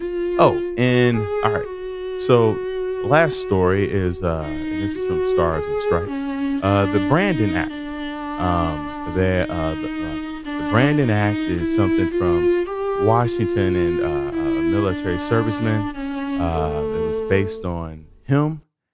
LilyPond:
\new Staff \with { instrumentName = "viola" } { \time 4/4 \tempo 4 = 109 f'4. fis'8 gis'4 fis'4~ | fis'1 | dis'4 fis'4 gis'4 cis'4 | d'4 dis'4 d'2~ |
d'4 dis'2 d'4 | dis'4 e'4 f'4 g'4 | f'2 e'4 d'4~ | d'4 cis'4 a2 | }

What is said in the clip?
Oh, and all right. So last story is, uh, and this is from Stars and Stripes, uh, the Brandon Act. Um, uh, the, uh, the Brandon Act is something from Washington and uh, a military serviceman. Uh, it was based on him,